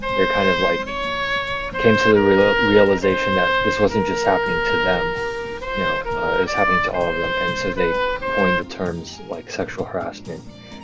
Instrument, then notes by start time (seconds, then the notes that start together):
oboe
0.01 C5
0.86 C#5
1.73 C5
2.14 A#4
3.01 C5
3.89 A#4
5.61 C5
6.04 A#4
6.46 D5
6.93 C5
7.76 B4
8.21 C5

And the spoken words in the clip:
they're kind of like came to the real, realization that this wasn't just happening to them. you know uh, was happening to all of them, and so they coined the terms like sexual harassment